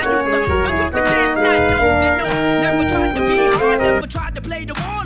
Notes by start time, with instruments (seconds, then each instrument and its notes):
0.00 tuba A#3, horn C#4, oboe F#4, trumpet C#5
0.25 tuba G#3, oboe G#4
0.47 tuba F#3, horn F#4, oboe A#4
0.69 horn E4, oboe G#4
0.91 tuba B3, horn D#4, oboe F#4, trumpet D#5
1.14 tuba A#3
1.35 tuba G#3, oboe B4, trumpet F5
1.78 tuba A#3, horn D4, oboe A#4
2.23 tuba D#3, horn D#4, trumpet G5
2.70 tuba D#4
2.88 tuba D4, horn F4
3.13 tuba C4, horn G4, oboe D#5
3.36 tuba A#3, oboe D5
3.57 tuba A3, horn C4, oboe C5, trumpet F5
3.78 tuba G3, oboe A#4, trumpet D#5